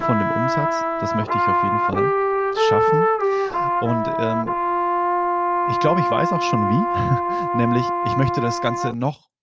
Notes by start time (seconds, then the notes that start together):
0.00 E4
1.29 F4
1.94 G4
2.56 A4
3.19 G4
3.53 F4
3.85 E4
4.46 F4